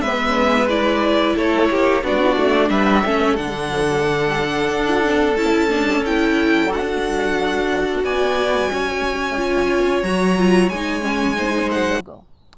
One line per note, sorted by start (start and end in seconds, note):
0.00 1.34 G#3
0.00 0.69 B3
0.00 1.35 B4
0.00 0.67 E5
0.69 2.02 E4
0.69 1.35 D5
1.35 1.69 A3
1.35 1.69 A4
1.35 2.04 C#5
1.70 2.03 A#3
1.70 2.03 G4
2.03 2.36 B3
2.03 3.03 D4
2.03 2.70 F#4
2.03 2.69 D5
2.36 2.69 A3
2.69 3.03 G3
2.69 3.03 B4
2.69 3.36 E5
3.05 3.38 A3
3.05 3.36 C#4
3.05 8.04 A4
3.36 4.69 D3
3.36 5.36 D4
3.36 5.36 F#5
4.69 5.36 D4
5.36 6.69 C#4
5.36 5.69 E4
5.36 6.02 A5
5.69 6.02 D4
6.05 6.69 E4
6.05 6.72 G5
6.69 8.03 D4
6.69 9.35 F#4
6.69 8.04 F#5
8.03 8.70 B3
8.03 8.71 D5
8.03 10.03 G#5
8.70 10.03 C#4
8.70 11.37 C#5
9.36 10.03 F4
10.03 10.69 F#3
10.03 10.37 F#4
10.03 10.69 A#5
10.37 10.70 F4
10.69 12.01 G#3
10.69 11.01 D#4
10.69 11.69 G#5
11.01 11.34 C#4
11.35 12.01 D#4
11.35 12.01 C5
11.71 12.01 F#5